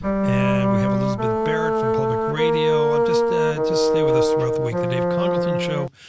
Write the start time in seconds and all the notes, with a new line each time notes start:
0.02 G3
1.17 A3
2.36 A#3
3.54 D#3
4.71 F3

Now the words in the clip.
and we have Elizabeth Barrett from Public Radio. I'll just uh, just stay with us throughout the week. The Dave Congleton Show,